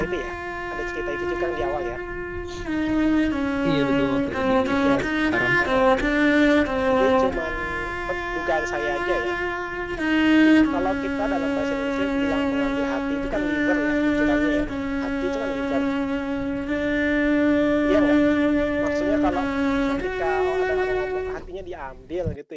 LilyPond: \new Staff \with { instrumentName = "cello" } { \time 4/4 \tempo 4 = 90 f'1 | dis'4 cis'4. c'8 cis'8 dis'8 | f'8 c'8 d'4 c'4 f'4~ | f'2. dis'4 |
cis'1 | d'2 cis'2~ | cis'4 d'2.~ | d'4 cis'4 fis'2 | }